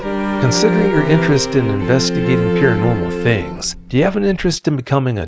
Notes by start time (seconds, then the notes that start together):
0.00 G3 D4 G4 A#4
0.47 F3
0.90 E3 C4
1.35 C3
1.79 F3 F4 A4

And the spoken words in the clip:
Considering your interest in investigating paranormal things, do you have an interest in becoming a